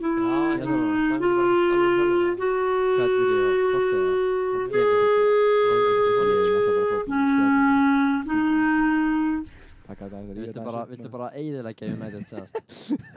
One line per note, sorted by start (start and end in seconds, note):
0.00 0.59 E4
0.61 1.19 D#4
1.19 2.36 F4
2.37 4.70 F#4
4.70 7.05 G#4
7.06 8.24 C#4
8.25 9.42 D#4